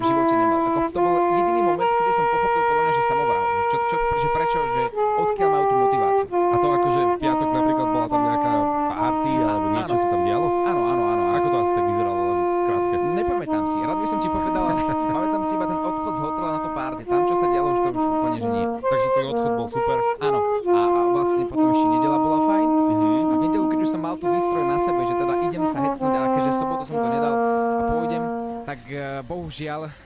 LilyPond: \new Staff \with { instrumentName = "saxophone" } { \time 4/4 \tempo 4 = 67 e'4 f'4 ais'2~ | ais'4. gis'8 g'4 f'4 | dis'4 d'4 dis'4 f'4~ | f'2. dis'4~ |
dis'2. f'4 | dis'8 ais8 c''8 ais8 ais'8 gis'8 f'4 | dis'2. f'4~ | f'8 dis'16 cis'16 c'4 ais2 | }